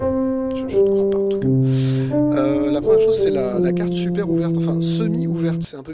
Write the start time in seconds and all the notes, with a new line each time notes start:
0.00 C4
0.71 G3
1.41 C3
2.10 D4
2.84 A3
3.17 G3
3.54 F3
4.24 E3